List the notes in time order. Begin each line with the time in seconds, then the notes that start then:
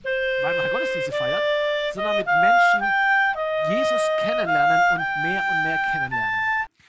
0.04 C5
1.11 D5
1.96 D#5
2.25 F5
2.80 G5
3.35 D#5
4.45 F5
4.97 G5
6.10 A5